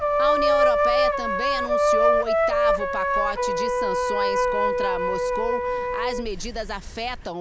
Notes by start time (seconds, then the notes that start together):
0.00 D5
1.12 C#5
1.68 D5
2.25 E5
2.50 D5
2.78 C#5
3.35 B4